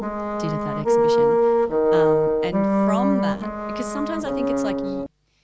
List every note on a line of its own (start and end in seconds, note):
0.00 0.84 G#3
0.84 1.68 A#3
1.68 2.51 D#3
2.51 3.35 G3
3.40 4.23 G#3
4.23 5.06 C#3